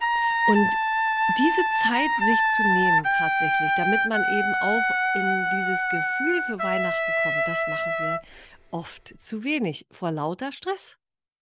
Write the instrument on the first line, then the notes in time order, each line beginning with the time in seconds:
trumpet
0.00 A#5
0.54 A5
1.93 A#5
2.20 A5
3.03 G5
4.12 F#5
6.58 E5